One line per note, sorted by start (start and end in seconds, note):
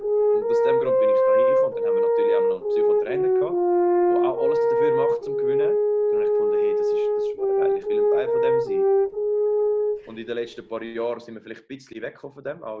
0.00 0.41 G#4
0.41 0.84 A#4
0.84 1.71 C5
1.71 2.58 A#4
2.61 3.04 G#4
3.05 3.47 F#4
3.47 4.33 F4
4.33 5.20 A#4
5.21 7.37 G#4
7.37 7.81 G4
7.82 8.24 G#4
8.24 8.65 A#4
8.65 9.09 G4
9.12 9.99 G#4